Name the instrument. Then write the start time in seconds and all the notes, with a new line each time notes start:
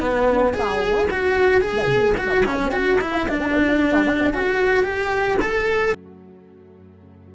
cello
0.00 B3
0.53 G#4
1.10 F#4
1.61 G#4
2.17 F#4
2.45 C#4
2.71 F#4
3.00 E4
3.28 D4
4.33 F#4
4.83 G4
5.41 A4